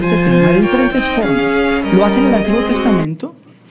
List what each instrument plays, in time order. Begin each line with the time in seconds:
0.00 cello F3, viola F4, violin C5 G#5
0.60 cello A#3, violin C#5 G5
0.90 cello C4, viola D#4, violin D#5
1.21 viola C#4, cello C#4, violin G#4 F5
1.82 cello G3, violin A#4 D#5
2.44 cello G#3, viola C4, violin G#4
2.73 violin F#4